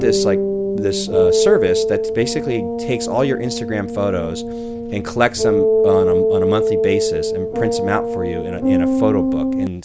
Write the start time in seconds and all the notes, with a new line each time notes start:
0.00 G3
1.10 A3
2.16 A#3
5.37 A3
7.53 A#3
8.61 C4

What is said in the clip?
this like this uh, service that basically takes all your Instagram photos and collects them on a, on a monthly basis and prints them out for you in a, in a photo book and